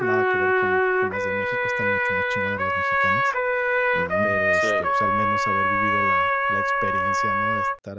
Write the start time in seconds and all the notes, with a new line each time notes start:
0.00 F#4
1.12 B4
2.58 C#5
3.34 B4
4.09 D#5
4.83 C#5